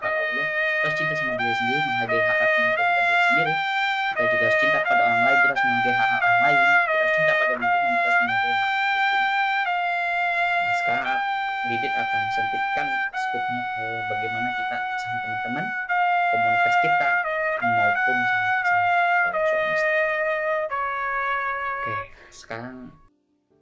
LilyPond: \new Staff \with { instrumentName = "trumpet" } { \time 4/4 \tempo 4 = 87 dis''2 g''4 dis''4 | f''4 g''4 dis''4 f''4 | g''4 f''4 dis''4 f''4 | g''2 f''2 |
g''2. fis''4~ | fis''2. f''4~ | f''4 dis''8 f''8 fis''4 f''4 | dis''2 cis''2 | }